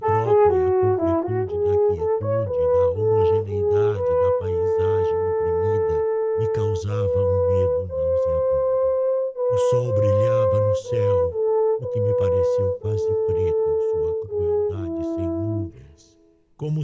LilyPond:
\new Staff \with { instrumentName = "horn" } { \time 4/4 \tempo 4 = 122 a'8 gis'8 fis'4 e'8 fis'8 gis'4 | a'8 cis''8 b'4 a'4 gis'4 | b'4 a'2.~ | a'2 b'2 |
c''2. b'4 | c''2 b'4 a'4 | b'2 a'2~ | a'4 gis'4 e'2 | }